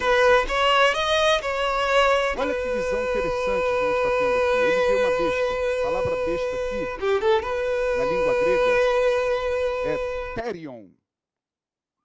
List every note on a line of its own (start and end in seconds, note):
0.00 0.45 B4
0.48 0.94 C#5
0.94 1.41 D#5
1.41 2.36 C#5
2.37 6.98 B4
7.00 7.21 G4
7.21 7.42 A4
7.42 10.37 B4